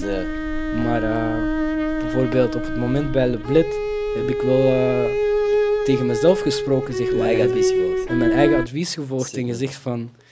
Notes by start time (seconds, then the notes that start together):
0.00 D#4
3.44 G#4
6.90 F#4
8.08 E4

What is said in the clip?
Ja. Maar eh, bijvoorbeeld op het moment bij Le Bled heb ik wel eh, tegen mezelf gesproken, zeg maar. eigen advies gevolgd. En mijn eigen advies gevolgd en gezegd van,